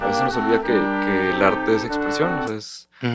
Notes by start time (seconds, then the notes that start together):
0.00 A#3 D4 G4
0.29 A3 C4 F#4 A4
0.61 G3 D4 G4 A#4
1.23 C3 D#4 A4
1.88 D3 D4 F#4
2.20 C4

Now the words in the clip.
A veces nos olvida que, que el arte es expresión. O sea, es